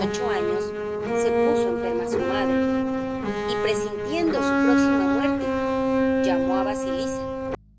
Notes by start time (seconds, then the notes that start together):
0.00 G#3
1.06 A#3
2.18 C4
3.23 G#3
4.33 C#4
5.38 C4